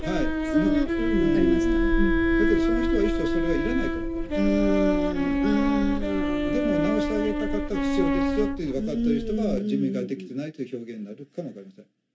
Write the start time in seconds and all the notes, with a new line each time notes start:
0.00 D#4
0.86 E4
4.29 D4
5.14 C#4
6.00 D4
7.71 C#4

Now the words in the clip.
はい。そのうんわかりました。ううん。ん、だけどその人は一生それはいらないかもわかるあー、あー。でも直してあげたかったら必要ですよって分かっている人は準備ができてないという表現になるかもわかりません